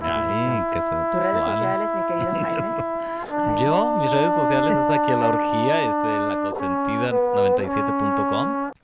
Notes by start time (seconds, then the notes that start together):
0.00 E4
3.27 D4
6.59 C#4
7.08 B3
7.64 C#4